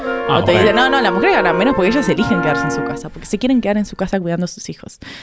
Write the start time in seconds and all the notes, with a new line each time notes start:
0.00 C4 F4 A#4 C#5
0.24 A#3
0.44 A3 F4 C5 D#5
0.85 A#3 A#4 C#5
1.30 D#3 F#4 C5
1.71 F3 F4 A4
1.98 D#4
2.16 A#2 C#4 F4 A#4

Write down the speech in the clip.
Ah, o te bueno. dicen, no, no, las mujeres ganan menos porque ellas eligen quedarse en su casa, porque se quieren quedar en su casa cuidando a sus hijos.